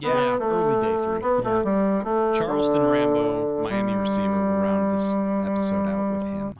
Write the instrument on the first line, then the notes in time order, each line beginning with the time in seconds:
bassoon
0.03 B3
0.39 A3
1.21 B3
1.44 A3
1.63 G3
2.04 A3
2.46 D3
3.69 G3